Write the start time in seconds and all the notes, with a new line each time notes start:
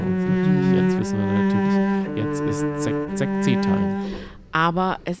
0.00 F#3
1.02 G3
2.06 D3
3.08 G3